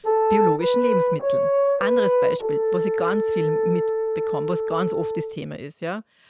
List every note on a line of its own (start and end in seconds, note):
0.04 0.59 A4
0.59 1.19 B4
1.20 1.79 C#5
1.79 2.39 B4
2.40 5.40 A4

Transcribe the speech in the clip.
biologischen Lebensmittel. Anderes Beispiel, was ich ganz viel mitbekomme, was ganz oft das Thema ist, ja,